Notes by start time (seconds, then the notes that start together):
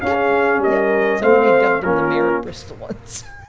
0.00 C#4 G#4 F5
0.58 G3 A#4 D#5
1.21 A3 C4 C5 F5
1.82 A#3 C#4 F4 A#4